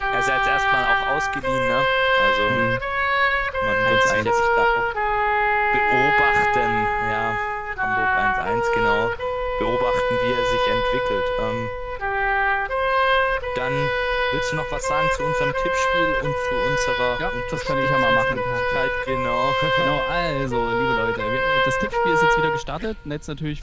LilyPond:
\new Staff \with { instrumentName = "oboe" } { \time 4/4 \tempo 4 = 85 g'2 c''2 | cis''4 c''4 ais'4 gis'4~ | gis'2. fis'4 | ais'4 b'2.~ |
b'4 g'4 c''4 b'4~ | b'4 c''8 b'8 c''4 b'4~ | b'4 c''4 b'4 c''4~ | c''4 ais'4 c''4 ais'4 | }